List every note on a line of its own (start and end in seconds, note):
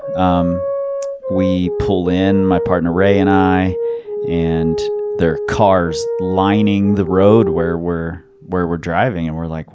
0.00 1.20 C#5
1.22 1.62 C5
1.62 2.02 G#4
2.03 2.83 A#4
2.84 3.64 G#4
3.64 4.04 A#4
4.04 5.82 G#4
5.82 6.81 A#4
6.81 7.01 G#4
7.03 7.83 G4